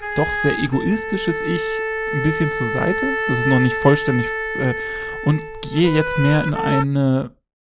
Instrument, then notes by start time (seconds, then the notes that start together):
oboe
0.00 G#4
0.71 A4
5.83 B4
6.54 A4